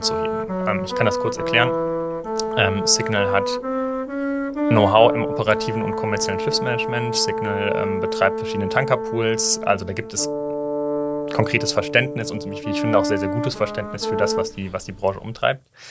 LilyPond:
\new Staff \with { instrumentName = "bassoon" } { \time 4/4 \tempo 4 = 133 a4 fis4 b4 e4~ | e4 a2 b4 | c'4 cis'4 d'4 d4 | a1~ |
a1~ | a2~ a8 d4.~ | d1 | d'2 gis4 a4 | }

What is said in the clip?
zu heben. Ähm, ich kann das kurz erklären. Signal hat Know-how im operativen und kommerziellen Schiffsmanagement. Signal ähm, betreibt verschiedene Tankerpools. Also da gibt es konkretes Verständnis und wie ich finde auch sehr, sehr gutes Verständnis für das, was die, was die Branche umtreibt.